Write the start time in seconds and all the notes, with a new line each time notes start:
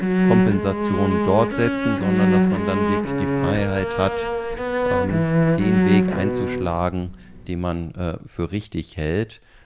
0.00 F#3
0.52 G#3
1.51 C#4
2.00 F#3
2.57 G#3
3.04 C#3
3.56 A#3
4.57 B3
5.11 E3
5.59 F#3
6.15 B2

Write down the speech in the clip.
Kompensation dort setzen, sondern dass man dann wirklich die Freiheit hat, ähm, den Weg einzuschlagen, den man äh, für richtig hält